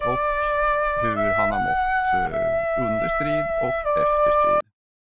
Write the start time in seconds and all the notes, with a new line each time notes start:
0.00 D5
1.15 E5
1.51 F#5
2.31 E5
3.84 D5